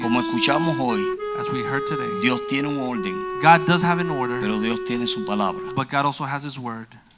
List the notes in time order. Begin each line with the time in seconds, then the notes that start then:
0.00 E4
0.86 F#4
1.16 G#4
2.92 F#4